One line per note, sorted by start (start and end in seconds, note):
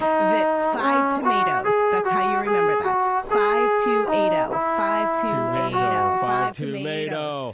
0.00 0.78 D#4
0.81 1.22 C#4
1.24 1.64 F#4
1.64 2.04 G#4
2.04 2.45 F#4
2.46 2.84 G#4
2.84 3.24 F#4
3.30 4.07 G#4
4.07 4.48 D#4
4.51 5.72 E4
5.72 6.53 F#4